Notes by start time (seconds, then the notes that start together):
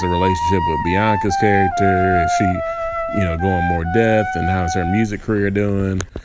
0.00 A#5
0.84 A5
1.28 G5
1.71 F5
2.53 E5
3.38 G5
3.82 F#5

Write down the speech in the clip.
the relationship with Bianca's character? Is she, you know, going more depth, and how's her music career doing?